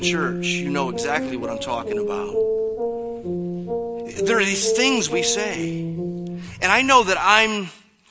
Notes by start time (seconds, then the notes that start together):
0.00 F3
0.92 A#3
1.15 C4
1.41 C#4
1.84 G#3
2.32 A3
2.77 A#3
3.23 F3
3.67 A#3
4.16 G3
4.62 A3
5.09 A#3
5.54 E3
5.96 F3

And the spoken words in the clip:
church, you know exactly what I'm talking about. There are these things we say. And I know that I'm